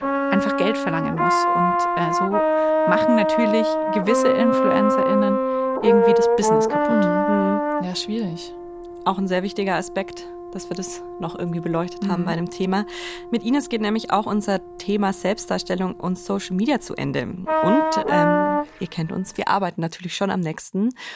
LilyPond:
\new Staff \with { instrumentName = "trombone" } { \time 4/4 \tempo 4 = 103 cis'2 f'2 | dis'2. c'4~ | c'2 ais4 a8 d'8~ | d'4. f'2~ f'8~ |
f'1~ | f'1~ | f'1~ | f'2 dis'4 d'4 | }